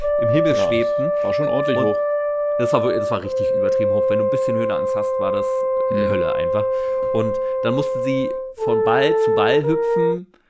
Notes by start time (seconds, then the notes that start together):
0.00 D5
3.22 C5
8.58 A4
9.62 A#4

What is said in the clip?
im Himmel ja, schwebten. War schon ordentlich und hoch. Das war, das war richtig übertrieben hoch. Wenn du ein bisschen Höhenangst hast, war das hm. Hölle einfach. Und dann mussten sie von Ball zu Ball hüpfen